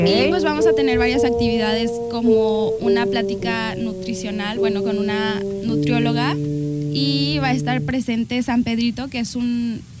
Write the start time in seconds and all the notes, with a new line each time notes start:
0.00 G3
0.57 A3
1.13 A#3
2.23 A3
2.83 G3
3.41 F#3
4.55 G3
5.66 D3